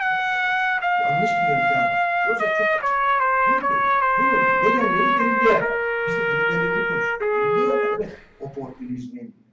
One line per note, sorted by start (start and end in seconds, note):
0.00 0.80 F#5
0.81 2.39 F5
2.39 2.79 D#5
2.81 3.20 C#5
3.20 3.60 C5
3.61 4.01 C#5
4.01 4.79 C5
4.79 5.19 C#5
5.19 5.59 C5
5.60 7.20 A#4
7.20 8.00 G#4